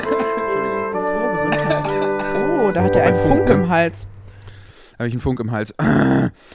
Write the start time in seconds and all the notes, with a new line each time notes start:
0.00 A3 E4 A4 C5
0.46 G3
0.92 F#3 D4 D5
1.38 D3
1.83 G3 G4 B4
2.75 G2 B3 D4 G4